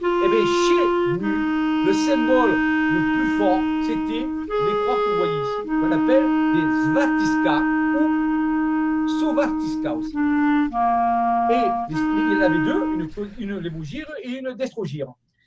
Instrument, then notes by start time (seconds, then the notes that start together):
clarinet
0.00 F4
1.19 D#4
4.47 G#4
5.64 D#4
10.10 D4
10.69 A#3
11.89 D#4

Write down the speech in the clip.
Eh bien, chez Mu, le symbole le plus fort, c'était les croix que vous voyez ici, qu'on appelle des Svatiska ou Sovatiska aussi. Et il y en avait deux, une, une et une destrogire.